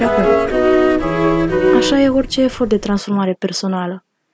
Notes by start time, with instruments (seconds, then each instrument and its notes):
0.00 tuba G#3, cello B3, viola G#4, flute E5
0.24 tuba A#3, cello C#4
0.50 tuba B3, cello D#4, viola F#4, flute D#5
0.99 tuba E3, cello E4, viola G#4, flute C#5
1.48 tuba F#3, cello D#4, viola F#4, flute B4